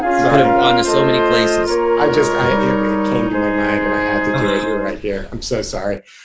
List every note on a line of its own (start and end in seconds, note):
0.00 0.85 C#4
0.00 2.49 F4
0.00 0.41 G#4
0.00 0.84 F5
0.43 0.84 A#4
0.84 1.67 A3
0.84 1.66 C5
0.84 1.67 D#5
1.66 2.10 A#3
1.66 3.30 A#4
1.66 3.32 C#5
2.11 2.48 G#3
2.48 3.30 G3
2.48 4.98 D#4
3.31 4.96 G#3
3.31 4.95 G#4
3.31 4.97 C5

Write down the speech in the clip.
Sorry, could have gone to so many places. I just, I it, it, came to my mind and I had to do it. You're right here. I'm so sorry,